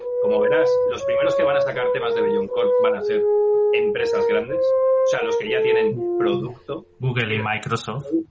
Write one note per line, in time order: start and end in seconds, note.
0.00 0.97 B4
0.97 1.72 C#5
1.73 1.97 B4
1.97 2.47 A#4
2.48 2.97 B4
2.97 3.95 G#4
3.95 4.45 A#4
4.48 5.18 C5
5.18 5.43 A#4
5.46 5.95 A4
5.95 6.45 F4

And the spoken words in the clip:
como verás, los primeros que van a sacar temas de Beyond Corp van a ser empresas grandes, o sea, los que ya tienen producto, Google y Microsoft.